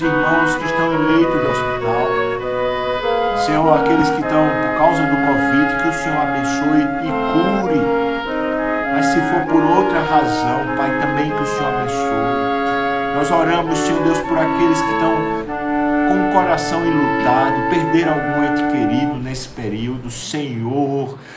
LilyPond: <<
  \new Staff \with { instrumentName = "flute" } { \time 4/4 \tempo 4 = 100 b'4. cis''8 dis''4 cis''4 | dis''4 f''4 fis''4 dis''4 | f''1~ | f''4.~ f''16 dis''4 f''8 fis''8 gis''16~ |
gis''8. fis''4 gis''4. fis''8 f''16~ | f''2~ f''8. fis''8 gis''8 a''16~ | a''4.~ a''16 fis''2~ fis''16 | a''2 fis''2 | }
  \new Staff \with { instrumentName = "oboe" } { \time 4/4 fis'4 gis'8 ais'8 b'4 cis''4 | b'2 ais'4 gis'4~ | gis'2.~ gis'8. c''16~ | c''8. ais'4. gis'4. ais'16~ |
ais'4.~ ais'16 gis'4 c''4 cis''16~ | cis''2~ cis''8. a'8 b'8 cis''16~ | cis''4.~ cis''16 a'2~ a'16~ | a'1 | }
  \new Staff \with { instrumentName = "clarinet" } { \time 4/4 dis'4 e'4 fis'2~ | fis'4 gis'4 cis'4 dis'4 | cis'2.~ cis'8. c'16~ | c'8. cis'4 dis'4 cis'8 dis'8 f'16~ |
f'8. dis'2 gis'4~ gis'16~ | gis'2~ gis'8. fis'4 e'16~ | e'4.~ e'16 d'2~ d'16 | e'2 d'2 | }
  \new Staff \with { instrumentName = "bassoon" } { \time 4/4 b4 e4 b4 ais4 | b4 ais8 gis8 ais4 c'4 | cis'2.~ cis'8. a16~ | a8. ais4 c'4 cis'4 d'16~ |
d'8. dis'4 c'4 gis4 cis'16~ | cis'2~ cis'8. d'4 cis'16~ | cis'8. a4 d'2~ d'16 | cis'2 d'2 | }
>>